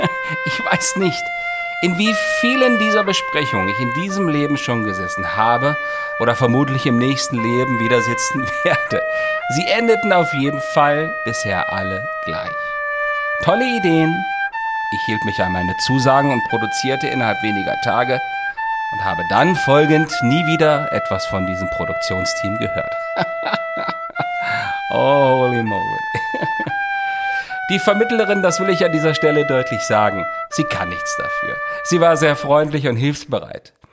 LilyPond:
\new Staff \with { instrumentName = "trumpet" } { \time 4/4 \tempo 4 = 59 c''4 f''4 dis''8 d''8 c''4 | d''2.~ d''16 c''8.~ | c''16 d''8 dis''8 f''4 dis''4.~ dis''16~ | dis''16 d''4 g''4 a''4.~ a''16~ |
a''16 g''2 a''4 g''8 f''16~ | f''16 e''2.~ e''8 f''16~ | f''16 g''4 a''4 g''8. fis''4 | e''2 d''2 | }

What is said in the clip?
Ich weiß nicht, in wie vielen dieser Besprechungen ich in diesem Leben schon gesessen habe oder vermutlich im nächsten Leben wieder sitzen werde. Sie endeten auf jeden Fall bisher alle gleich. Tolle Ideen. Ich hielt mich an meine Zusagen und produzierte innerhalb weniger Tage und habe dann folgend nie wieder etwas von diesem Produktionsteam gehört. holy moly. Die Vermittlerin, das will ich an dieser Stelle deutlich sagen, sie kann nichts dafür. Sie war sehr freundlich und hilfsbereit.